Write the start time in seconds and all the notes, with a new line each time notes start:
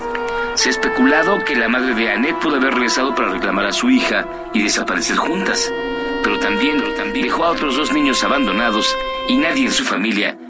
0.00 A#4
0.58 A4
1.73 F4
5.18 A#4
7.49 C5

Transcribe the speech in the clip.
Se ha especulado que la madre de Annette pudo haber regresado para reclamar a su hija y desaparecer juntas, pero también, pero también dejó a otros dos niños abandonados y nadie en su familia